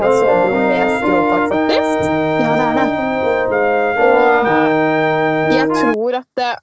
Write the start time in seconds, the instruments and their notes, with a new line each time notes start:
0.00 tuba A3, trombone C4, horn C5, trumpet F5
0.26 tuba A#3, trombone D4
0.50 tuba C4, trombone D#4, horn A#4
0.74 horn A4
0.99 tuba D4, trombone F4, horn A#4
1.49 tuba D#4, trombone D#4, trumpet G5
1.99 tuba D#3
2.50 tuba D#4
2.73 tuba D4
2.96 tuba C4, horn C5
3.23 tuba A#3
3.49 tuba G#3, trumpet F5
3.95 tuba A#3, trombone D4, horn A#4
4.44 tuba D#3, trombone D#4, trumpet G5
5.43 tuba D#4
5.69 trombone F4, trumpet G#5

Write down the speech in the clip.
ha soverom med skråtak, faktisk. Ja, det er det. Og jeg tror at